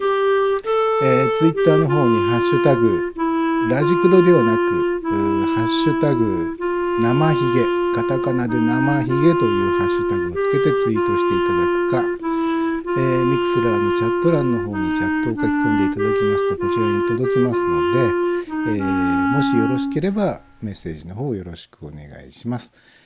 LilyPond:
\new Staff \with { instrumentName = "clarinet" } { \time 4/4 \tempo 4 = 96 g'4 a'4. g'8 f'4~ | f'4 e'4 f'2 | e'2~ e'8 f'4.~ | f'4. dis'4 f'4.~ |
f'8 g'4 f'2 e'8~ | e'8 f'2. dis'8~ | dis'8 d'4 g'4 f'4 g'8 | f'4. dis'8 cis'2 | }